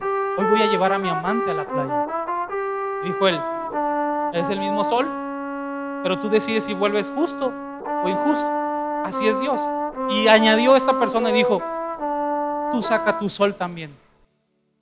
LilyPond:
\new Staff \with { instrumentName = "trombone" } { \time 4/4 \tempo 4 = 145 g'4 a'4 g'8 fis'8 g'4 | c'8 d'8 e'8 f'8 g'2 | e'4 d'4. cis'8 d'4 | cis'1~ |
cis'2. d'4~ | d'2 c'4 d'4 | c'4 d'4 c'4 b4 | e'4 d'2 e'4 | }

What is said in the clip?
hoy voy a llevar a mi amante a la playa. Y dijo él, es el mismo sol, pero tú decides si vuelves justo o injusto. Así es Dios. Y añadió esta persona y dijo, tú saca tu sol también